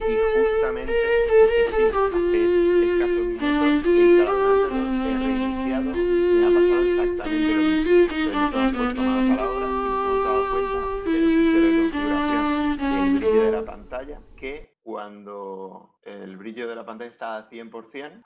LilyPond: \new Staff \with { instrumentName = "viola" } { \time 4/4 \tempo 4 = 141 a'2 ais'4 a'8 ais'8 | a'8 g'8 f'2. | d'4 f'4 g'4 c'4~ | c'2 f'2~ |
f'4 dis'4. f'8 dis'8 d'8 | c'8 b8 c'4 g'2~ | g'2 e'2 | d'2 cis'4 a4 | }